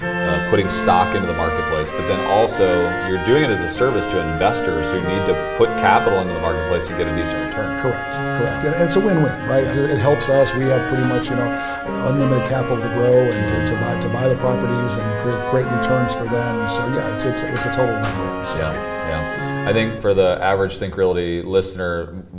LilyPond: <<
  \new Staff \with { instrumentName = "clarinet" } { \time 4/4 \tempo 4 = 96 c''4 f''2 dis''4 | f''4 g''4 f''2 | dis''4 f''4 cis''4 dis''4 | f''2~ f''8 fis''8 gis''4~ |
gis''4 fis''4 f''4 dis''4 | cis''4 c''4 cis''4 dis''4~ | dis''4 f''4 fis''8 f''8 dis''4 | f''4 dis''2 cis''4 | }
  \new Staff \with { instrumentName = "oboe" } { \time 4/4 a'4 c''4 d''4 c''4 | ais'2 c''4 ais'4~ | ais'4 c''4 ais'4 gis'4~ | gis'1 |
cis''8 c''8 cis''8 dis''8 gis'4 ais'8 c''8 | f'8 g'8 gis'2 ais'4 | gis'8 fis'8 f'4 ais'4. gis'8~ | gis'4 ais'4 gis'2 | }
  \new Staff \with { instrumentName = "cello" } { \time 4/4 f'2 ais'4 g'4 | f'4 dis'2 d'4 | g'4 f'2 dis'4 | cis'2. dis'4 |
f'4 dis'4 cis'4. c'8 | cis'4 dis'4 cis'2 | b4 c'4 cis'4 dis'4 | cis'4. c'16 ais16 c'4 f'4 | }
  \new Staff \with { instrumentName = "double bass" } { \time 4/4 f4 a4 ais4 c'4 | d'4 dis'4 gis4 ais4 | dis4 a4 ais4 c'4 | cis'4 cis4 cis'4 c'4 |
ais8 gis8 ais8 c'8 cis'4 g8 a8 | ais4 gis8 fis8 f4 g4 | gis4 a4 ais4 c'4 | cis'4 fis4 gis4 cis4 | }
>>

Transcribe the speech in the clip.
Uh, putting stock into the marketplace, but then also you're doing it as a service to investors who need to put capital into the marketplace and get a decent return. Correct, correct. And, and it's a win-win, right? Yeah. it helps us. We have pretty much, you know, unlimited capital to grow and Mm-hmm. to, to buy to buy the properties and create great returns for them. And so, yeah, it's it's it's a total win-win. So. Yeah, yeah. I think for the average Think Realty listener,